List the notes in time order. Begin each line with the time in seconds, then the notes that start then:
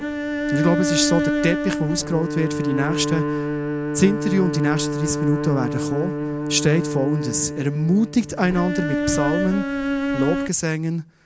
0.00 D4
1.99 D3
8.55 D4
9.50 C#4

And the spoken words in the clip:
Ich glaube, es ist so der Teppich, der ausgerollt wird für die nächsten das Interview und die nächsten 30 Minuten werden kommen, steht folgendes. Er ermutigt einander mit Psalmen, Lobgesängen